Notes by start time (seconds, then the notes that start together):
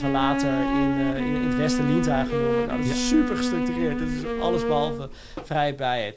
0.00 C#4
1.16 B3
2.30 A#3
2.70 B3
4.24 A#3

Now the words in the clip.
we later in, eh, in, in het Westen Lean gaan noemen. Nou, dat is Ja. super gestructureerd. Dat is alles behalve vrijheid.